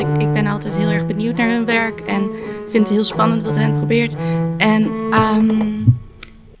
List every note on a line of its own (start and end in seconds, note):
0.00 0.68 D3
0.68 1.35 E3
1.35 1.70 F#3
1.73 2.06 G#3
2.06 2.41 A3
2.45 2.75 G#3
2.75 3.10 F#3
3.15 3.46 E3
3.46 4.14 D3
4.14 4.84 E3
4.85 5.55 A3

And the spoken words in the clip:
ik, ik ben altijd heel erg benieuwd naar hun werk en vind het heel spannend wat hen probeert. En um,